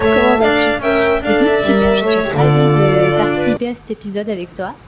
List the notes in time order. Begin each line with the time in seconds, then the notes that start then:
0.00 A3 A4 C#5 E5
0.40 D4 D5 F5
0.79 C#4 A#4 E5 G5
1.21 D4 A4 D5 F5
1.46 E5
1.63 G3 A#4
2.01 A3 A4 C#5
2.23 G4
2.33 D3 F4 A4 D5
3.14 D4
3.37 B4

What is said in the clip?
Comment vas-tu? Écoute, super, je suis ravie de participer à cet épisode avec toi.